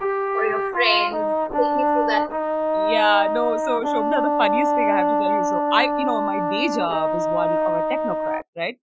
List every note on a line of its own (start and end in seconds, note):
0.00 0.73 G4
0.73 1.12 F4
1.12 1.50 D#4
1.52 2.29 D4
2.31 3.82 D#4
3.82 6.90 D4
6.91 8.42 D#4